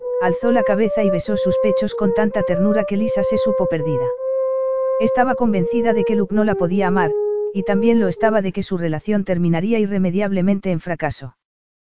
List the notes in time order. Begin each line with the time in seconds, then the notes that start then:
0.00 B4
0.39 C5
0.82 D5
1.25 C5
1.89 A#4
2.30 C5
2.50 D5
2.94 C5
3.76 B4
4.16 C5
5.44 A#4
6.30 G#4
6.47 G4
6.70 G#4
7.54 A#4
8.16 G#4